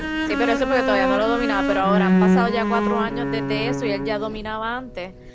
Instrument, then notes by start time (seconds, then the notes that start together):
cello
0.00 D#4
0.30 C#4
0.60 C4
1.21 C#4
1.83 F#3
2.45 G#3
3.06 C#3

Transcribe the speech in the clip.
Sí, pero eso porque todavía no lo dominaba. Pero ahora han pasado ya cuatro años desde eso y él ya dominaba antes.